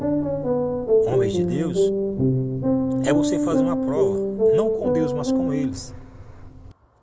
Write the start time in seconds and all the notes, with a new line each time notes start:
0.00 D4
0.22 C#4
0.43 B3
0.87 A3
1.10 G3
1.32 F3
1.74 G3
2.18 C3
2.62 C4
3.06 D4
3.52 C4
3.95 G3
4.38 A3
4.83 B3
5.25 C4